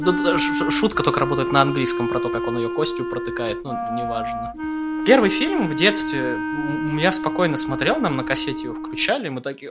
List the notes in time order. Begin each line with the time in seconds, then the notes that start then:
0.00 D4
0.92 F4
3.64 A#3
4.54 D#4